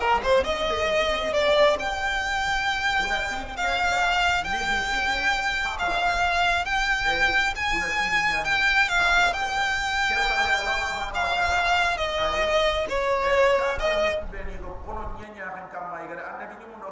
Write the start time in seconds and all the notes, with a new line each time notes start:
0.00 A#4
0.23 C5
0.44 D#5
1.33 D5
1.79 G5
3.56 F5
4.44 G5
5.78 F5
6.65 G5
7.55 G#5
8.44 G5
8.88 F5
9.33 G5
11.14 F5
11.97 D#5
12.89 C#5
13.79 D#5